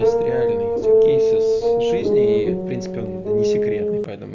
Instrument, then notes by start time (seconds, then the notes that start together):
tuba
0.00 A#3
0.81 A3
1.61 A#3
2.03 G#3
2.44 F#3
3.24 G#3